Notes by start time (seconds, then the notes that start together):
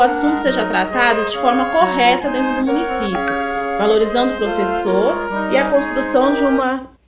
0.00 A#3 D4 A#4 F#5
0.22 G#3
0.44 F#3 D#4 D#5
0.88 G#3 G#4 C5
1.32 C#3 C#5 F5
1.76 F#3 F#4 A#5
2.02 F4
2.19 G#3 D#4 C5 G#5
2.64 A#3 A#4 C#5 F#5
2.87 C4
3.10 C#4 G#4 F5
3.54 C#3
3.95 G#3 C5 D#5
4.42 A3 F4 F5
4.83 A#3 A#4 C#5
5.09 G#3
5.29 G3 D#4 D#5
5.72 G#3 G#4 C#5
5.95 C5
6.17 D#3 G4 A#4
6.41 C#4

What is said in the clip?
assunto seja tratado de forma correta dentro do município, valorizando o professor e a construção de uma